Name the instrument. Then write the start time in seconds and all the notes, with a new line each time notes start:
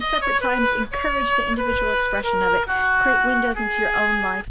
oboe
0.00 D#5
0.21 C#5
0.40 B4
0.91 C#5
1.57 B4
2.23 A#4
2.67 F#4
3.54 G#4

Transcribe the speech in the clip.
separate times. Encourage the individual expression of it. Create windows into your own life